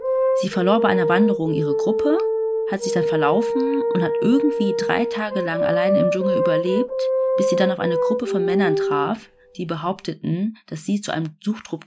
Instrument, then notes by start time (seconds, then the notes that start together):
horn
0.00 C5
0.51 A#4
1.44 A4
2.79 A#4
5.27 C5
5.51 D5
6.19 C5
6.64 B4
6.88 C5
7.78 B4
8.22 G4